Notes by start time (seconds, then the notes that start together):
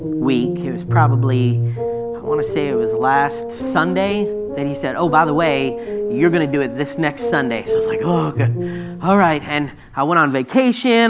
0.00 D#3
0.41 F3
0.87 A#2
1.76 A#3
2.24 A3
2.47 G3
2.68 A3
3.12 A#3
3.59 C4
4.07 G#3
4.48 C#4
5.06 B3
5.42 A#3
5.85 G#3
6.30 C#4
7.19 A#3
7.66 A3
8.09 A#3
8.35 A#2
8.54 F3